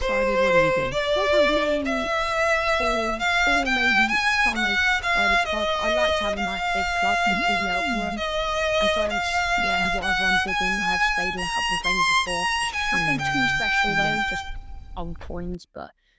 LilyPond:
\new Staff \with { instrumentName = "violin" } { \time 4/4 \tempo 4 = 132 c''2 d''2 | e''2. f''4 | g''4 gis''4 fis''4 f''4 | dis''2 f''2~ |
f''2 dis''2 | f''2 fis''4 gis''4~ | gis''4 ais''4 c'''4 ais''4 | gis''4 g''2. | }